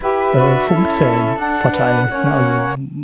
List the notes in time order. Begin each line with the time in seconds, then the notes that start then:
0.00 E4 G4 B4 E5
0.35 D4 F#4
0.67 C#4 E4 A4
1.36 D4 F#5
1.71 B4
2.09 A#3 C#4 C#5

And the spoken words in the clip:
äh, Funkzellen verteilen. Ne? Also du